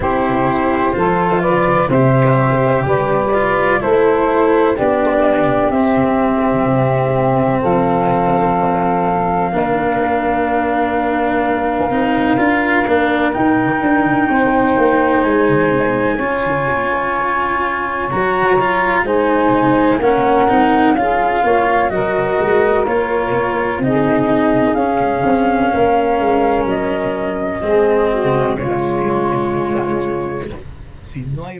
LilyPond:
<<
  \new Staff \with { instrumentName = "flute" } { \time 4/4 \tempo 4 = 63 c''4. d''8 e''4 d''4 | c''4 d''4 e''2 | f''1~ | f''2 g''2 |
gis''2. ais''4 | gis''4 fis''4 f''4 dis''4 | cis''4 dis''4 f''2 | dis''2 cis''2 | }
  \new Staff \with { instrumentName = "saxophone" } { \time 4/4 g'4 a'8 b'8 c''4 b'4 | a'4 g'2. | a'2 ais'2~ | ais'2. c''4~ |
c''4 cis''2. | c''4 ais'4 gis'8 cis''8 ais'4~ | ais'4 gis'2 ais'4~ | ais'4 gis'8 fis'8 f'2 | }
  \new Staff \with { instrumentName = "cello" } { \time 4/4 e'4 f'4 g'4. f'8 | e'4 d'4 c'2~ | c'2 d'2~ | d'8 dis'8 f'8 d'8 dis'2~ |
dis'4 f'2 fis'8 f'8 | dis'4 cis'8 dis'8 f'4 fis'4 | f'4 dis'4 cis'2~ | cis'4 c'4 gis2 | }
  \new Staff \with { instrumentName = "tuba" } { \time 4/4 c'4 f4 c4 g4 | a4 b4 c'4 c4 | f2 ais2~ | ais8 c'8 d'8 ais8 dis'8 d'8 c'8 ais8 |
gis4 cis'2 fis4 | gis4 ais8 c'8 cis'8 ais8 fis8 gis8 | ais4 c'4 cis'8 c'8 ais8 gis8 | fis4 gis4 cis2 | }
>>